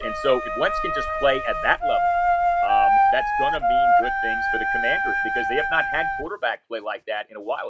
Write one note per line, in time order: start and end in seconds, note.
0.00 1.77 D#5
1.80 2.68 F5
2.68 3.12 G5
3.12 3.57 G#5
3.61 4.01 F5
4.01 6.25 G5